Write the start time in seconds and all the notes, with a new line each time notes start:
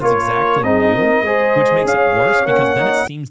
0.00 A#3 F4 A#4 C#5
0.63 C4 D#4 G#4 D#5
0.95 A#4
1.21 G#3 G#4 C5
1.84 C#4 C#5 F5
2.45 A#3 C#4 F#5
2.77 D#4